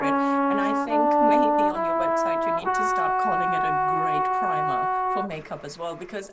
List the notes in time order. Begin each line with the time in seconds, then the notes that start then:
0.00 C#4
0.88 D4
1.74 E4
2.65 F#4